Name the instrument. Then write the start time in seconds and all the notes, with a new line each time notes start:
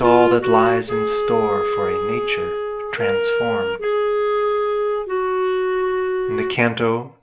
clarinet
0.01 F4
0.39 F#4
0.87 G#4
2.97 A#4
3.79 G#4
5.06 F#4